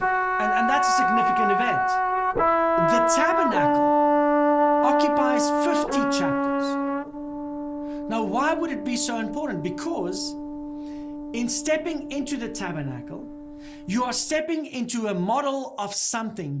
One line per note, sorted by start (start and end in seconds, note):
0.00 2.35 F#4
2.38 3.52 E4
3.52 5.88 D4
5.89 7.06 C#4
7.06 14.40 D4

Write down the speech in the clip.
And, and that's a significant event. The tabernacle occupies 50 chapters. Now, why would it be so important? Because in stepping into the tabernacle, you are stepping into a model of something.